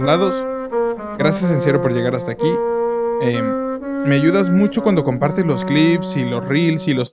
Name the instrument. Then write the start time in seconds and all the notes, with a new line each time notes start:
bassoon
0.00 C4
0.70 A#3
0.97 G#3
1.17 G3
1.40 F3
2.38 A#3
3.32 C4
3.79 C#4
4.74 C#3
5.19 F#3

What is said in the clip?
lados. Gracias en por llegar hasta aquí. Em, me ayudas mucho cuando compartes los clips y los reels y los